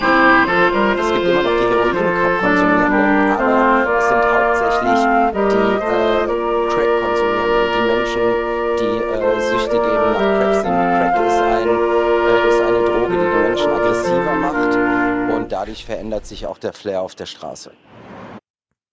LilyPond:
<<
  \new Staff \with { instrumentName = "flute" } { \time 4/4 \tempo 4 = 124 c''2. d''4 | c''4 d''4 ais'4 c''4 | d''4. dis''8 f''4 dis''4~ | dis''4 d''2.~ |
d''2. c''4 | d''4 e''4 f''2 | d''2. c''4 | d''4 c''4 ais'2 | }
  \new Staff \with { instrumentName = "oboe" } { \time 4/4 g'4 a'8 ais'8 c''4. ais'8 | a'2 g'4 f'4~ | f'2. ais'4 | c''4 ais'2.~ |
ais'2. c''4 | ais'2 a'4 c''4 | ais'2. a'4 | ais'4 a'4 f'2 | }
  \new Staff \with { instrumentName = "clarinet" } { \time 4/4 e'4 f'2.~ | f'4 d'2 c'4 | ais2 c'4 g'4 | f'1~ |
f'1~ | f'4 g'4 c'4 f'4~ | f'1~ | f'4. dis'8 d'2 | }
  \new Staff \with { instrumentName = "bassoon" } { \time 4/4 c'4 f8 g8 a8 f8 ais4 | f4 fis4 g4 a4 | ais2 a4 g4 | a4 ais2.~ |
ais2. a4 | ais8 a8 g4 f4 a4 | ais2. f8 dis8 | d8 ais,8 f4 ais,2 | }
>>